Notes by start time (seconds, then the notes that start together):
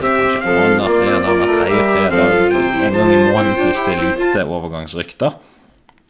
0.00 C4 G4 E5
0.40 F3 A4 F5
0.81 A#3 F4 D5
1.04 C4
1.25 A#3 F4 A#4
1.46 A3
1.66 G3 G4 E5
2.08 F3 C4 A4 F5
2.28 F4
2.50 C3 C5 G5
2.72 E4
2.92 F3 F4 A5
3.35 C4 E4 G5
3.55 D4 F4
3.74 E4 G4
3.96 C4 E4
4.16 F4 A5